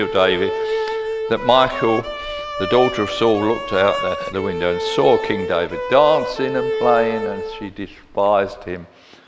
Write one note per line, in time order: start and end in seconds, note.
0.00 1.33 A4
1.36 1.69 B4
1.70 2.03 C#5
2.03 3.33 D5
3.33 4.33 C#5
4.35 5.68 A4
5.69 6.34 B4
6.34 7.67 A4